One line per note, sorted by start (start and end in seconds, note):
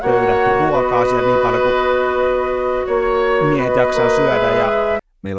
0.00 0.70 A#3
0.00 4.27 F#4
0.00 0.72 C#5
0.00 0.71 F#5
0.70 2.85 B3
0.70 2.86 B4
0.70 2.87 D#5
2.86 3.58 A#3
2.86 3.57 C#5
2.86 3.58 C#5
3.57 3.93 B3
3.57 4.99 B4
3.57 4.28 D#5
3.94 4.29 A#3
4.27 4.99 G#3
4.27 4.98 G#4
4.27 4.99 E5